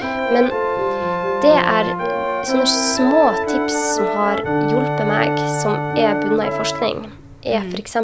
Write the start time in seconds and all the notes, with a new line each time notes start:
0.00 C4 E4 C5 G5
0.25 A#3
0.49 A3 F4 A5
0.77 G3
1.00 F3
1.22 G3
1.50 F3
1.98 A#3 C#5 G5
2.47 C4 E4 C5
2.72 A#4
2.96 C#4 A4 A5
3.45 D4 F#5
3.71 D4
3.94 A3 E5
4.22 C#4
4.44 D3 D4 F#5
5.90 D4
6.40 C#4 E4 E5